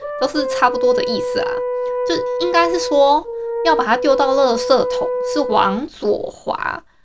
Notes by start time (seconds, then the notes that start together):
0.00 D5
0.34 C5
0.63 B4
3.24 A#4
3.90 B4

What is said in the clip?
都是差不多的意思啊。就应该是说要把它丢到垃圾桶，是往左滑；